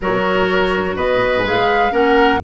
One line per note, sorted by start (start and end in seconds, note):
0.01 0.96 F#3
0.01 1.44 F#4
0.01 0.96 A#4
0.01 0.96 C#5
0.96 1.42 B3
0.96 1.92 B4
0.96 1.44 D#5
1.42 1.90 G#3
1.42 1.91 G#4
1.42 1.93 F5
1.91 2.40 A#3
1.91 2.39 C#4
1.91 2.40 A#4
1.91 2.40 F#5